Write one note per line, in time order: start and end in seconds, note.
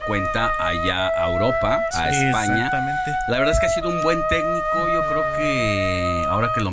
0.00 0.95 D#5
0.95 1.90 E5
1.90 3.32 F#5
3.34 3.81 E5
3.81 6.63 D#5